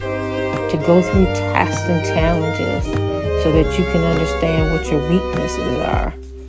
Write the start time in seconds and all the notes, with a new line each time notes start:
0.00 C4 D#4 G4 C5
0.59 A#3
0.79 G#3 C5 F5
1.19 A#3 D4 A#4
1.59 D#3 D#4 G5
1.84 F3
2.00 G3
2.25 G#3
2.40 A#3 F5
2.61 D4
2.83 D#3 G4 D#5
3.21 G#3 G#4 C5
3.60 C#4 C#5 F5
4.04 B3
4.42 A#3 F#4 F#5
4.83 B3 B4 D#5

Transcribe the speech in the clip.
to go through tests and challenges so that you can understand what your weaknesses are